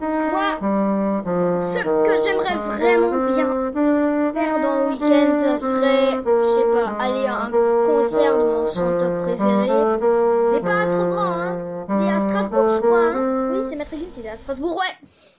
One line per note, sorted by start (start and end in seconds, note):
0.00 0.60 D#4
0.60 1.23 G3
1.24 1.83 F3
1.83 2.45 D#3
2.48 2.79 G#3
2.79 3.10 A#3
3.10 3.72 C4
3.73 4.34 D4
4.34 4.96 D#4
5.00 5.60 D4
5.60 6.23 C4
6.24 6.85 A#3
6.85 7.48 G#3
7.51 8.10 A#3
8.10 8.72 D#3
8.74 9.37 F3
9.37 9.67 G3
9.67 9.98 A3
9.99 10.61 A#3
10.61 11.86 F3
11.87 12.50 G3
12.50 12.80 A3
12.80 13.11 A#3
13.11 13.73 C4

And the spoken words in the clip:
moi, ce que j'aimerais vraiment bien faire dans le week-end, ça serait, je sais pas, aller à un concert de mon chanteur préféré. Mais pas trop grand, hein. Il est à Strasbourg, je crois, hein. Oui, c'est Maître Gims, il est à Strasbourg, ouais.